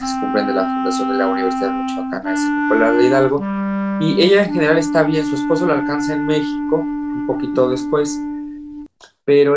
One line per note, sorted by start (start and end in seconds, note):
0.00 2.21 C4
2.22 3.33 D4
3.34 4.44 G3
4.44 8.86 D4